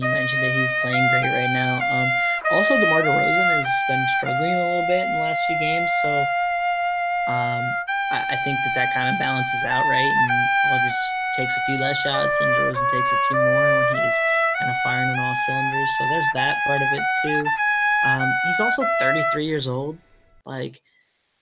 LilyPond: \new Staff \with { instrumentName = "trumpet" } { \time 4/4 \tempo 4 = 99 dis''4. f''8 g''4 f''4 | dis''4 f''4 g''4 f''4~ | f''1~ | f''4 g''2. |
a''4 g''4 fis''2 | d''4 cis''4 d''4 e''4 | fis''4 gis''4 a''4 gis''4 | fis''8 gis''16 a''16 gis''4 fis''4 e''4 | }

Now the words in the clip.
you mentioned that he's playing great right now. Um, also, DeMar DeRozan has been struggling a little bit in the last few games, so um, I, I think that that kind of balances out, right? And Aldridge takes a few less shots and DeRozan takes a few more when he's kind of firing on all cylinders. So there's that part of it too. Um, he's also 33 years old. Like